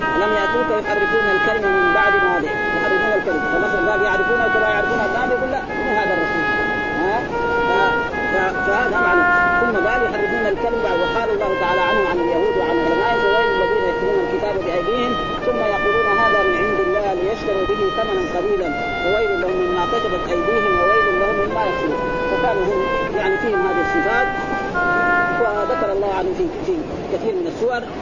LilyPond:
\new Staff \with { instrumentName = "oboe" } { \time 4/4 \tempo 4 = 74 dis'4 gis'4 g'4 gis'4 | fis'2. gis'4~ | gis'4 ais'4 gis'8 fis'8 f'4 | fis'8 gis'8 ais'4 c''4 ais'4~ |
ais'2 dis''4 d''4~ | d''4 dis''2 f''4 | dis''4 d''4. c''8 b'4 | c''8 gis'8 g'4. f'4 e'8 | }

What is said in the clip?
لم يأتوك يحرفون الكلمة من بعد مواضعه. يحرفون الكلمة. فمثلا قال يعرفونه كما يعرفون ابنائهم يقول لا مو هذا الرسول. ها؟ فهذا معنى. ثم قال يحرفون الكلم بعد وقال الله تعالى عنهم عن اليهود وعن علمائهم فويل الذين يكتبون الكتاب بأيديهم ثم يقولون هذا من عند الله ليشتروا به ثمنا قليلا. وويل لهم مما كتبت أيديهم وويل لهم مما يكسبون. فكانوا هم يعني فيهم هذه الصفات. وذكر الله عنه في كثير من السور